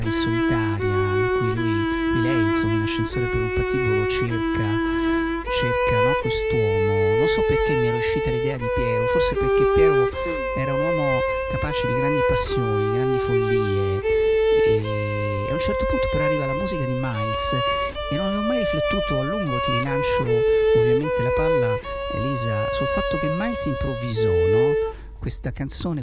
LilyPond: \new Staff \with { instrumentName = "violin" } { \time 4/4 \tempo 4 = 77 e'4 fis'4 e'2 | fis'4. e'4. b'4 | a'2. b'4 | g'4 c''2 b'4 |
g'2 a'4 c''4~ | c''2 cis''4 d''4~ | d''4 cis''8 b'8 a'4 b'4 | cis''2. a'4 | }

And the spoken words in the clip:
in solitaria in cui lui, qui lei insomma in ascensore per un patibolo cerca cerca no, quest'uomo. Non so perché mi era uscita l'idea di Piero, forse perché Piero mm. era un uomo capace di grandi passioni, di grandi follie. E a un certo punto però arriva la musica di Miles e non avevo mai riflettuto a lungo, ti rilancio ovviamente la palla Elisa, sul fatto che Miles improvvisò no? Questa canzone,